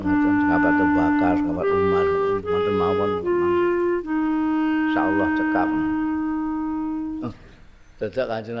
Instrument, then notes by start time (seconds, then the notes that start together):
clarinet
0.00 D4
1.59 G4
2.42 G#4
3.22 F4
4.02 D#4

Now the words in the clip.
ngoten sekabat bakar sekabat umar ngoten mawon mangke insyaallah cekap dadak kanjeng